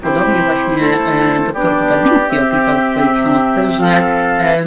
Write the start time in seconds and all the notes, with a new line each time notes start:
0.00 C3 E4 G4 C5
0.79 A3 A4
1.53 B3 D4 G4 D5
2.28 C4 E5
3.03 C3
3.79 F3 A4 F5